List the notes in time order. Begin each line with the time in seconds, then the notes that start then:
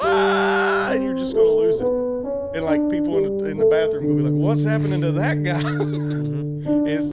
0.01 G3
0.87 C4
1.33 A3
1.80 B3
2.23 C#4
2.66 D4
3.11 G3
3.57 A3
4.00 D3
6.65 D4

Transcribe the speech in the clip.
ah! And you're just going to lose it. And like people in the, in the bathroom will be like what's happening to that guy mm-hmm. it's,